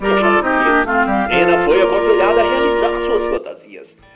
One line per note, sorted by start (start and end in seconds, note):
0.00 0.40 G3
0.00 0.20 G4
0.00 0.21 A#4
0.00 0.41 D5
0.20 0.41 F4
0.20 0.43 A4
0.41 0.62 C4
0.41 0.63 D#4
0.41 0.86 G4
0.41 0.84 D#5
0.63 0.84 A#3
0.63 0.85 D4
0.84 1.05 A3
0.84 1.28 C4
0.84 1.06 F4
0.84 1.71 F5
1.05 1.27 G3
1.05 1.27 G4
1.29 1.69 F3
1.29 3.37 F4
1.29 1.69 A4
1.69 3.37 A#3
1.69 3.37 A#4
1.69 3.37 D5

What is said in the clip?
que achava bonito. Trena foi aconselhada a realizar suas fantasias.